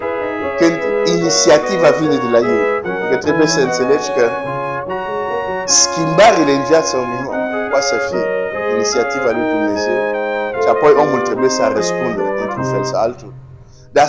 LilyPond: <<
  \new Staff \with { instrumentName = "trumpet" } { \time 4/4 \tempo 4 = 148 e''1 | dis''4 cis''4 e''4 fis''4 | gis''4 fis''8 gis''2~ gis''8 | ais''2 gis''2~ |
gis''2 fis''4 f''4 | dis''2 f''4 g''4 | gis''4 g''4 f''8 dis''8 d''4 | c''4 dis''4 d''4 c''4 | }
  \new Staff \with { instrumentName = "horn" } { \time 4/4 b'4 cis''4 b'4 cis''4 | b'4 ais'4 b'4 ais'4 | b'8 cis''8 dis''4 cis''2~ | cis''1~ |
cis''2 dis''4 cis''4~ | cis''4 c''4 cis''8 c''8 ais'4 | c''2. g'4~ | g'8 c''4. b'4 g'4 | }
  \new Staff \with { instrumentName = "trombone" } { \time 4/4 gis'2. fis'4~ | fis'2 gis'4 cis'8 dis'8 | e'4 fis'2 f'4 | fis'2 f'2~ |
f'2 dis'8 gis'4. | ais'4 gis'2 dis'4~ | dis'2 f'2 | dis'4 gis'4 d'8 dis'16 f'16 dis'4 | }
  \new Staff \with { instrumentName = "tuba" } { \time 4/4 e'8 dis'8 cis'4 gis4 ais4 | b4 ais4 gis4 fis4 | e4 b4 cis'4 cis4 | fis8 gis8 ais8 fis8 cis'2~ |
cis'2 c'4 cis'4 | fis4 gis4 cis'4 dis'4 | gis2 a4 b4 | c'4 f4 g4 c4 | }
>>